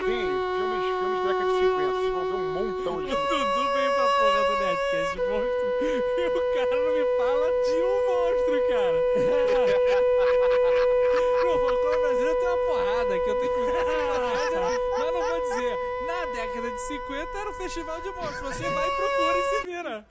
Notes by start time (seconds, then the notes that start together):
0.00 F#4
3.09 C#5
5.17 B4
18.61 C#5